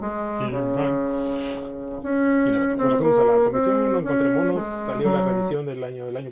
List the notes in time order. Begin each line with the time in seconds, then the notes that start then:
0.00 G#3
0.50 C#3
2.02 C#4
2.77 C4
3.02 A#3
3.51 C4
4.04 C#4
4.54 G#3
5.03 F#3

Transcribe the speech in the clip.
He-Man. Y la Batimani. Bueno, fuimos a la convención, no encontré monos, salió la reedición del año del año